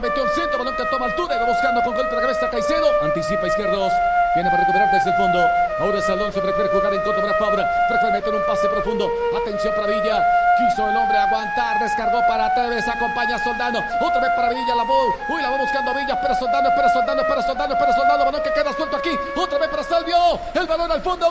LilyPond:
\new Staff \with { instrumentName = "flute" } { \time 4/4 \tempo 4 = 95 d''4 dis''4 f''4 dis''4 | d''4 dis''4 f''4 g''4 | f''4 dis''4 d''4 dis''4 | f''4 d''4 ais'4 dis''4 |
f''4 g''4 gis''4 f''8 fis''8 | gis''2 f''4 ais''4 | gis''4. fis''8 f''4 dis''8 f''16 fis''16 | f''4 dis''8 cis''2~ cis''8 | }